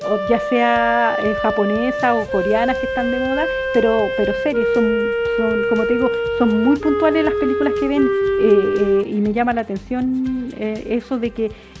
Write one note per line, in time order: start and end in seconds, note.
0.00 2.26 D5
2.27 4.51 C5
4.51 6.77 A#4
6.79 7.92 G#4
7.93 9.04 G4